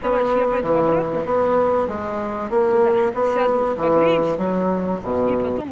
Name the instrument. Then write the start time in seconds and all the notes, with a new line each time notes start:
bassoon
0.02 B3
0.62 E3
1.25 B3
1.88 G#3
2.49 A#3
3.14 B3
3.76 E3
4.38 F#3
5.03 B2